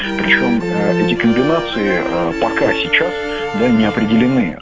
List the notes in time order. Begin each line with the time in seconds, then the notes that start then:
0.00 G3 E4 A#4 G5
0.58 F3 F4 A4 A5
1.16 A#3 D5 G5
1.70 C4 E4 C5
2.03 A#4
2.29 C#4 A4 A5
2.83 D4 F5
3.39 D3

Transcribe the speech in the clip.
Причем э, эти комбинации э, пока сейчас да, не определены.